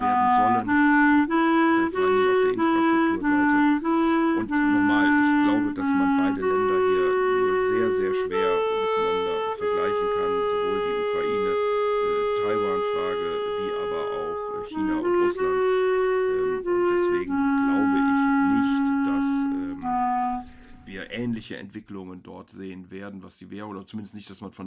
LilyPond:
\new Staff \with { instrumentName = "clarinet" } { \time 4/4 \tempo 4 = 94 b4 d'4 e'4 fis'4 | e'4 d'4 e'4 d'4~ | d'4 cis'4 fis'2~ | fis'4 a'2 gis'4~ |
gis'1~ | gis'2. dis'8 f'8 | fis'2 f'4 cis'4~ | cis'2. b4 | }